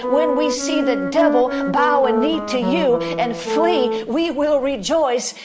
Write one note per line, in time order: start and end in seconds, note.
0.00 0.56 B3
0.56 1.14 C#4
1.14 1.43 D4
1.46 1.73 C#4
1.73 2.01 B3
2.01 2.29 A3
2.31 2.60 G#3
2.60 2.88 F#3
2.88 3.44 E3
3.44 4.01 A3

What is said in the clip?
when we see the devil bow a knee to you and flee, we will rejoice